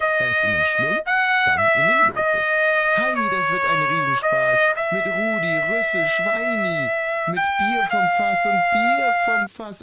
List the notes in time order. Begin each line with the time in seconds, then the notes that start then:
0.00 D#5
1.06 F#5
1.57 E5
2.15 D#5
3.15 C#5
4.22 D#5
4.75 E5
7.36 G5
7.89 F5